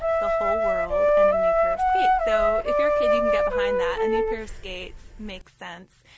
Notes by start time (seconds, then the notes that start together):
0.00 E5
0.89 D5
1.31 E5
1.76 F#5
2.19 E5
2.64 D5
3.50 B4
3.96 A4